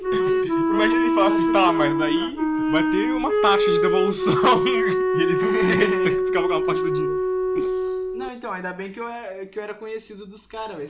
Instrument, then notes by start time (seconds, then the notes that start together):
clarinet
0.00 F#4
0.45 E4
2.33 D#4
3.24 G#4
4.15 F#4